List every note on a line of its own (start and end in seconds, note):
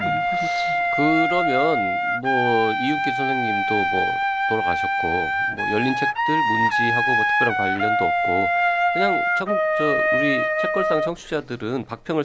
0.00 2.22 F5
2.24 5.57 G5
5.57 6.12 G#5
6.15 6.70 A#5
6.70 7.49 G#5
7.49 7.77 F#5
7.79 9.45 F5
9.46 11.13 D#5